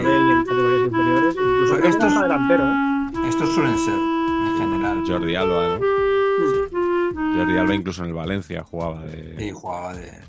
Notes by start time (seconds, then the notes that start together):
0.02 E4
0.44 F#4
0.89 E4
1.34 F#4
1.78 E4
1.99 D4
2.21 C#4
3.12 E4
5.36 A4
5.78 G4
6.71 F4
7.12 D#4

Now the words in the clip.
B y en categorías inferiores. Incluso Pues estos- delantero, ¿eh? Estos suelen ser, en general. Jordi Alba, ¿no? Sí. Jordi Alba incluso en el Valencia jugaba de, Y jugaba de.